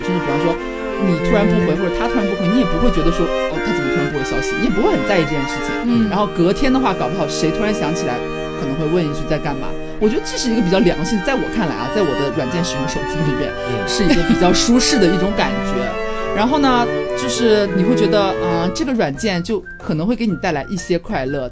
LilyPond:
<<
  \new Staff \with { instrumentName = "violin" } { \time 4/4 \tempo 4 = 102 ais'4 c''2 d''4~ | d''4 dis''4 f''4 g''4 | f''2 dis''2~ | dis''1~ |
dis''4 g''2. | ais''4 a''2 g''4~ | g''4 fis''4 e''2 | d''2 b'4 cis''4 | }
  \new Staff \with { instrumentName = "violin" } { \time 4/4 f'4. g'8 a'4 ais'4 | d''4. c''8 ais'8 gis'8 g'4 | c''4 ais'8 gis'8 g'2~ | g'1~ |
g'4 ais'2. | d''4 dis''4 d''2 | e''4 d''2 cis''4 | a'4 b'8 a'8 gis'4 a'4 | }
  \new Staff \with { instrumentName = "viola" } { \time 4/4 d'4 c'4 f'2 | g'2 f'4 dis'4~ | dis'4 d'4 ais2~ | ais1~ |
ais4 dis'2 g'4~ | g'2 fis'4 g'8 fis'8 | e'4 a'4 b'4 a'8 g'8 | fis'2 e'2 | }
  \new Staff \with { instrumentName = "cello" } { \time 4/4 ais4 a4 f4 ais4 | b4 c'4 d'4 dis'4 | gis4 ais4 dis2~ | dis1~ |
dis2. dis'4 | d'4 c'4 d'4 b4 | cis'4 d'4 g4 a4 | d4 b,4 e4 a,4 | }
>>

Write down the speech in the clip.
甚至比方说你突然不回，或者他突然不回，你也不会觉得说哦他怎么突然不回消息，你也不会很在意这件事情。嗯，然后隔天的话，搞不好谁突然想起来。可能会问一句在干嘛？我觉得这是一个比较良性，在我看来啊，在我的软件使用守则里边，嗯，是一个比较舒适的一种感觉。然后呢，就是你会觉得啊，这个软件就可能会给你带来一些快乐。